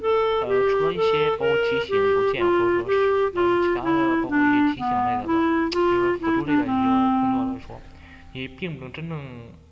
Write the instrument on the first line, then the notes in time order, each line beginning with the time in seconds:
clarinet
0.00 A4
0.47 G4
0.94 A4
1.39 A#4
1.88 G4
2.36 F4
2.84 G4
3.32 F4
3.81 E4
4.27 D4
4.76 B3
5.24 E4
5.71 F4
6.19 E4
6.44 D4
6.64 C4